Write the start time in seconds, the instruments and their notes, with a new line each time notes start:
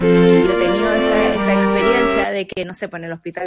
0.00 cello F3, viola C4, violin F4 A4
0.45 viola A#3, cello A#3, violin D5
0.90 cello A3, viola C4
1.34 cello G3, viola G4, violin A#4
1.80 cello C#4, violin E5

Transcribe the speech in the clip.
que yo he tenido esa, esa experiencia de que, no sé, pues en el hospital